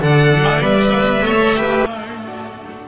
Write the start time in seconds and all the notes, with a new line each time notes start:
0.00 D3 A4 D5 F#5
0.59 G3 B4 E5
1.21 A3 A4 C#5
1.56 G4 B4